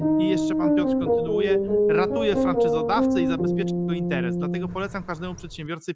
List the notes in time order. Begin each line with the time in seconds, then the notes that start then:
0.00 D#4
0.62 D4
0.83 C4
1.06 A#3
1.26 G#3
1.46 G3
1.67 G#3
2.09 C#4
2.34 C4
2.54 A#3
2.95 C4
3.38 F3